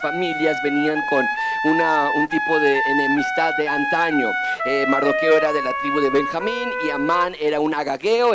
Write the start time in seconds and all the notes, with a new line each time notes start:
0.00 F#5
0.93 G#5
1.36 A5
2.29 G#5
2.73 A5
3.17 F#5
3.65 G#5
4.10 F#5
4.58 E5
5.03 D#5
5.46 C#5
6.39 B4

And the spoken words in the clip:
familias venían con una, un tipo de enemistad de antaño. Eh, Mardoqueo era de la tribu de Benjamín y Amán era un agageo,